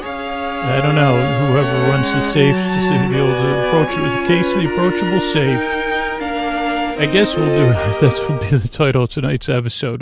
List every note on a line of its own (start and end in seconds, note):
0.00 1.57 C#4
0.00 1.54 G#4
0.00 3.09 C#5
0.00 1.59 F5
1.57 1.95 A3
1.57 2.33 C#4
1.57 2.34 F#5
1.96 2.34 G#3
2.33 3.11 F#3
2.33 3.87 F#4
2.33 3.11 A5
3.11 3.89 B3
3.11 3.86 D5
3.11 4.63 G#5
3.86 4.64 C#4
3.86 5.41 F4
3.86 4.25 C#5
4.26 4.63 B4
4.63 5.41 D4
4.63 7.32 A#4
4.63 5.40 A#5
5.43 6.20 D#4
5.43 6.19 D#4
5.43 6.20 G5
6.19 6.94 A#3
6.19 6.96 D4
6.19 6.97 F5
6.94 7.71 C4
6.94 7.33 D#4
6.94 8.51 D#5
7.33 7.71 F4
7.33 7.72 A4
7.73 8.50 A#3
7.73 8.52 G4
7.73 8.50 A#4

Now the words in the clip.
I don't know, whoever runs the safe, the old approach, the case of the approachable safe. I guess we'll do, that's will be the title of tonight's episode.